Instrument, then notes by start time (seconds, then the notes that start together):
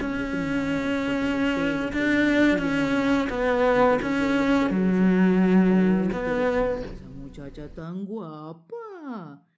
cello
0.00 C#4
1.92 D4
2.58 C#4
3.29 B3
4.01 C#4
4.70 F#3
6.12 B3